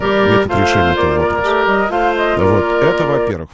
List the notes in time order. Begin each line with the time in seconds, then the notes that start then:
0.00 G3 G4 A#4 D5
0.47 A3 F4 C5 F5
0.95 A#3 D5
1.20 A#4
1.42 A3 G4
1.66 G3 D#5
1.88 A3 F4 C5 F5
2.16 D#5
2.38 A#3 A#4 D5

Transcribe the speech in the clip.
метод решения этого вопроса. Вот, это во-первых.